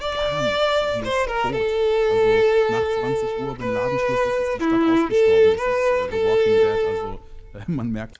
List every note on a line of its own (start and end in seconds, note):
0.00 1.02 D5
1.04 1.27 C5
1.27 1.52 A#4
1.52 3.55 A4
3.60 4.59 B4
4.59 5.10 E4
5.10 5.57 A4
5.57 6.08 B4
6.11 7.12 A4